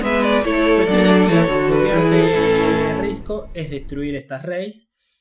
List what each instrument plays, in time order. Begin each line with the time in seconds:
0.00 cello G#3, viola B3, violin B4 E5
0.23 violin D5
0.44 cello A3, viola E4, violin A4 C#5
0.86 cello F#3, viola D4, violin D5
1.29 cello E3, viola E4, violin C#5
1.47 cello D3, viola F#4
1.72 violin B4
1.91 cello E3, viola E4, violin G#4
2.10 violin A4
2.32 cello A2, viola C#4, violin E4